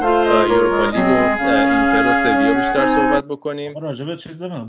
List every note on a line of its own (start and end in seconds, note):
0.00 0.46 A3
0.00 0.91 F4
0.00 0.45 C5
0.00 0.24 F5
0.24 0.47 D#5
0.47 0.70 A#3
0.47 0.93 A#4
0.47 0.90 C#5
0.70 0.92 G#3
0.90 1.16 F#3
0.90 1.37 C4
0.90 3.20 G#4
0.90 1.35 D#5
1.16 1.38 G#3
1.37 2.29 C#3
1.37 2.75 C#4
1.37 2.51 F5
2.31 2.74 C#4
2.52 2.74 F#5
2.74 3.20 C4
2.74 3.20 D#4
2.74 3.20 G#5